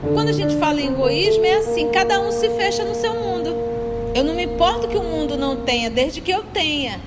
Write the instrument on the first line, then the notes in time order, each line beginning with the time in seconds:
tuba
0.02 D3
0.40 D4
0.82 C4
1.02 A#3
1.23 A3
1.64 A#3